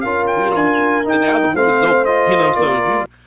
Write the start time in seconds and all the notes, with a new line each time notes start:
0.00 C#4 F4 A#4 F5
0.26 G5
0.54 D4 G#5
1.04 D#4 G5
1.54 A3 C4 C5 F5
2.05 F4 D#5
2.54 A#3 A#4 D5